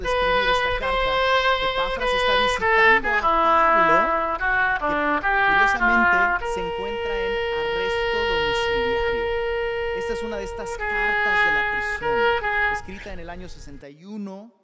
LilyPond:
\new Staff \with { instrumentName = "oboe" } { \time 4/4 \tempo 4 = 150 b'2 c''2~ | c''4 b'4. a'4 gis'8 | e'2. fis'4 | d'4 g'4. f'4. |
ais'1~ | ais'1~ | ais'2. gis'4~ | gis'2 ais'4 gis'4 | }